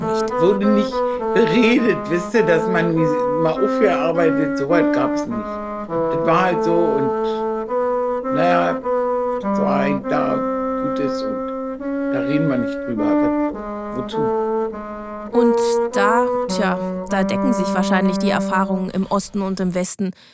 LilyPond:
\new Staff \with { instrumentName = "bassoon" } { \time 4/4 \tempo 4 = 102 a8 b8 c'8 b8 a4 gis4 | a4 b4 c'4 cis'4 | d'4 gis4 e4 a4~ | a4 b4 c'4 b4 |
g4 c'2. | cis'2 d'4 gis4 | a4 gis4 ais4 b4 | fis4 g2. | }